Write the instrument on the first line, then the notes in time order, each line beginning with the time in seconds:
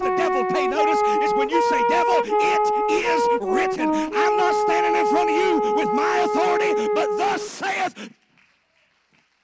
saxophone
0.00 F#4
0.73 G#4
1.50 A#4
2.26 G#4
3.02 A#4
3.40 F#4
3.75 D#4
4.10 G#4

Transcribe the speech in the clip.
the devil pay notice is when you say, devil, it is written. I'm not standing in front of you with my authority, but thus saith